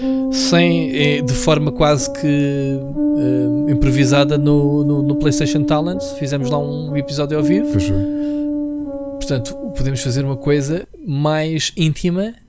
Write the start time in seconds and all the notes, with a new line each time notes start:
0.00 C4
0.99 B3
1.97 C#4
2.94 D4
5.92 C#4
6.40 B3
6.87 C#4
7.39 D4
8.84 C#4